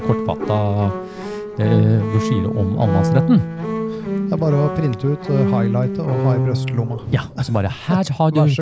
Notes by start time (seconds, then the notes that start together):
0.00 A3
0.43 G#3
0.82 F#3
1.22 G#3
1.62 E3
2.00 A3
2.82 E3
3.62 A3
4.03 G3
4.48 F#3
5.25 G3
6.11 C3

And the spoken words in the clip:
kortfatta eh, brosjyre om allemannsretten. Det er bare å printe ut, uh, highlighte og ha i brystlomma. Ja, og så bare Her har du